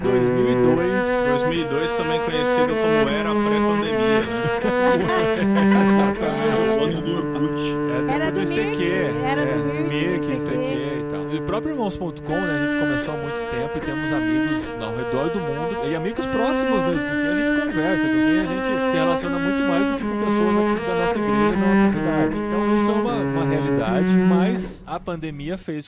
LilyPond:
\new Staff \with { instrumentName = "cello" } { \time 4/4 \tempo 4 = 78 b,4 b4 ais4 b8 a8 | gis4 a8 ais8 b8 a8 g4 | a4 d2.~ | d1 |
d'4 ais4 dis'4 ais4~ | ais4 c'4 d'4 dis'4 | c'4 cis'4 gis4 ais8 gis8 | g8 dis8 gis4 cis4 fis4 | }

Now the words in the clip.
2002. 2002 também conhecido como era pré-pandemia, né? É Exatamente. o ano do Orkut. É tempo Era do ICQ. Mirk, era é, do Mirk, Mirk, ICQ. ICQ e tal. E o próprio Irmãos.com, né, a gente começou há muito tempo e temos amigos ao redor do mundo e amigos próximos mesmo, com quem a gente conversa, com quem a gente se relaciona muito mais do que com pessoas aqui da nossa igreja, da nossa cidade. Então isso é uma, uma realidade, mas a pandemia fez